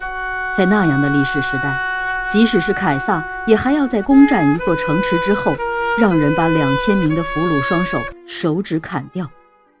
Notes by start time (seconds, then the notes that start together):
0.00 F#4
4.10 G#4
4.59 B4
5.57 A#4
6.10 B4
7.09 C#5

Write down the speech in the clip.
在那样的历史时代，即使是凯撒，也还要在攻占一座城池之后，让人把两千名的俘虏双手手指砍掉。